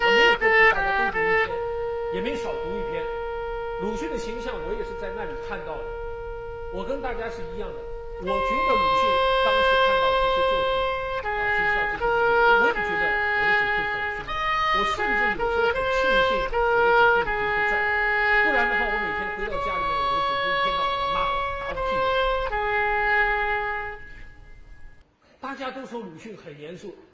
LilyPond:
\new Staff \with { instrumentName = "oboe" } { \time 4/4 \tempo 4 = 80 ais'8 a'8 g'8 a'8 ais'2~ | ais'1~ | ais'2. c''4~ | c''2. gis'4 |
ais'4 gis'2 dis''4 | gis'8 ais'8 c''4 ais'4 gis'4~ | gis'2 cis''2~ | cis''4 c''4 gis'2 | }